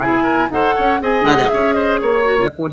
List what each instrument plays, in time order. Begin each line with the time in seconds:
0.00 bassoon E4, clarinet E4, oboe G#4, flute G#5
0.23 oboe A#4
0.50 bassoon D#4, clarinet A4, oboe C5, flute F#5
0.75 bassoon C#4, oboe C#5
1.00 bassoon C4, clarinet G#4, oboe D#5, flute G#5
1.23 bassoon G#3, flute F#5
1.48 bassoon C#4, oboe C#5, flute E5
1.72 oboe C5, flute D#5
1.98 bassoon A#3, flute C#5, oboe C#5
2.24 clarinet F#4
2.38 clarinet F4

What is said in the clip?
عليها عندي. ماذا قال؟ يقول